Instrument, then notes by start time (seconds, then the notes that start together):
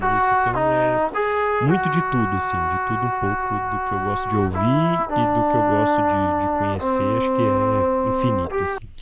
trombone
0.01 F#4
0.55 D#4
1.14 G#4
1.69 F#4
4.54 E4
5.09 D4
6.79 C4
8.50 G4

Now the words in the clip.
Música. Então é muito de tudo, assim, de tudo um pouco do que eu gosto de ouvir e do que eu gosto de, de conhecer, acho que é infinito, assim.